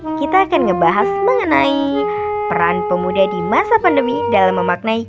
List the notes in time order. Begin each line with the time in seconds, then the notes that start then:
0.00 D#4
0.48 F4
0.94 G4
1.42 D#4
1.91 G#4
3.80 A#4